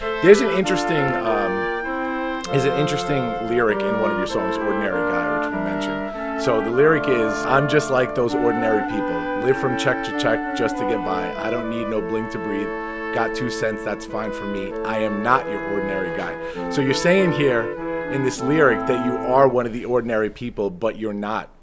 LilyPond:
<<
  \new Staff \with { instrumentName = "flute" } { \time 4/4 \tempo 4 = 98 e''4 f''4 g''2 | f''2 d''4 c''4 | d''4 e''2 d''4~ | d''4. fis''4 g''4.~ |
g''8 fis''2 e''8 d''8 cis''8~ | cis''2. b'4 | cis''4 b'2 a'4 | b'2 a'2 | }
  \new Staff \with { instrumentName = "oboe" } { \time 4/4 c''8 b'8 a'4 d''4 c''4~ | c''2 ais'4 a'8 g'8 | f'4 ais'4 a'8 g'8 f'4~ | f'4. a'4 b'4 a'8~ |
a'4. b'2 a'8~ | a'2. b'4 | a'4 gis'2 a'4~ | a'4 gis'4 e'2 | }
  \new Staff \with { instrumentName = "clarinet" } { \time 4/4 a'8 g'8 f'2 e'4 | a'2 g'8 f'8 e'4 | d'2 cis'4 a4~ | a4. d'2 e'8~ |
e'8 d'2 e'4.~ | e'1~ | e'2. c'8 d'16 e'16 | f'4 e'8 d'8 c'2 | }
  \new Staff \with { instrumentName = "bassoon" } { \time 4/4 a4 d'8 c'8 ais4 c'4 | f2 g4 a4 | ais8 a8 g4 a4 d4~ | d4. d'8 c'8 b4 cis'8~ |
cis'8 d'8 cis'8 b8 a8 gis4 a8~ | a2. gis4 | a4 e2 f8 e8 | d4 e4 a,2 | }
>>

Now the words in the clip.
There's an interesting um, is an interesting lyric in one of your songs, Ordinary Guy, which we mentioned. So the lyric is I'm just like those ordinary people. Live from check to check just to get by. I don't need no bling to breathe. Got two cents, that's fine for me. I am not your ordinary guy. So you're saying here in this lyric that you are one of the ordinary people, but you're not